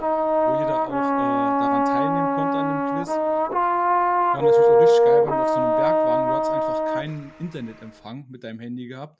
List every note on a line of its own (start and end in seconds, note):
0.00 0.88 D#4
0.89 3.06 C#4
3.06 3.51 D#4
3.52 4.38 F4
4.38 5.26 A#3
5.29 7.05 D#4